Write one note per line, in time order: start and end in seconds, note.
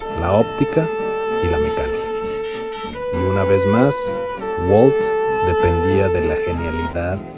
0.00 2.92 A4
2.93 4.39 B4
4.39 6.57 A4
6.57 6.93 A#4